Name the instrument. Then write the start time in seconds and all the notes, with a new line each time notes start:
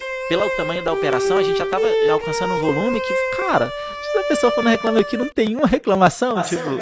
violin
0.00 C5
0.89 G4
1.75 A4
2.20 A#4
2.63 C5
3.54 D5